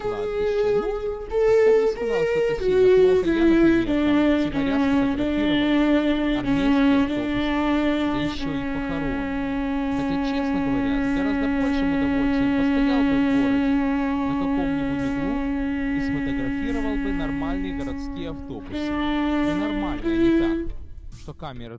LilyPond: \new Staff \with { instrumentName = "viola" } { \time 4/4 \tempo 4 = 93 gis'2 a'4 ais'4 | fis'4 e'4 d'4 cis'4 | d'2 cis'4 d'4~ | d'4 cis'2.~ |
cis'1~ | cis'1~ | cis'1~ | cis'4 d'2 e'4 | }